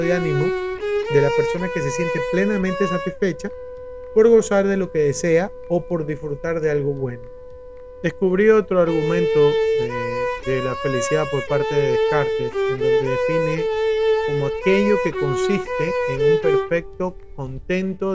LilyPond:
\new Staff \with { instrumentName = "violin" } { \time 4/4 \tempo 4 = 115 fis'4. gis'8 ais'4 b'4~ | b'4 cis''4 b'2~ | b'1~ | b'1~ |
b'4 a'2 b'4 | cis''2 a'2 | g'8 a'8 b'4 a'2 | b'4 fis'4 b'4 a'8 g'8 | }